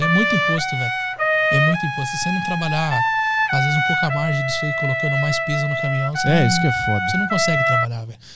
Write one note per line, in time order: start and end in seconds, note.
0.00 0.57 D5
0.57 1.15 F#5
1.18 1.73 D#5
1.73 2.89 G#5
2.90 3.48 A5
3.48 4.07 F#5
4.09 6.13 E5
6.14 7.29 F#5
7.29 7.85 E5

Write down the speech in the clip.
É muito imposto, velho. É muito imposto. Se você não trabalhar, às vezes, um pouco a margem disso aí, colocando mais peso no caminhão, você, É, não, isso que é foda. você não consegue trabalhar, velho.